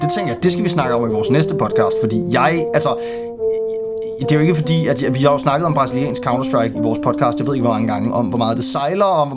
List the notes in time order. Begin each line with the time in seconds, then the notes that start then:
0.00 F4
0.42 F3
0.84 A#3
1.07 A3
1.24 G3
1.69 A3
2.10 F3
2.55 A#3
3.37 A3
4.22 A#3
4.62 B3
5.01 C4
5.43 C#4
5.67 C4
5.88 B3
6.29 C4
6.74 D4
7.57 C4